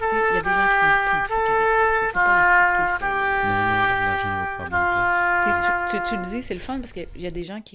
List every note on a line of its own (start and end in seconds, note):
0.00 0.43 A4
0.43 1.29 G4
1.29 2.14 A4
2.14 2.99 F4
3.00 4.70 G4
4.70 6.41 F4